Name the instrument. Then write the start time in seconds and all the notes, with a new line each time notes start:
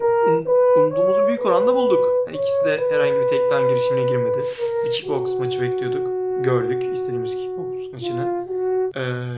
horn
0.00 A#4
0.45 B4
0.90 C#5
1.38 B4
2.31 C#5
2.76 B4
4.57 A#4
5.03 F#4
8.00 F4
8.46 F#4